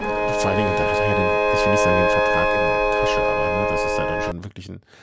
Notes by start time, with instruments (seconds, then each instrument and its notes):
0.00 double bass G#3, trombone D#4, viola C5, oboe G#5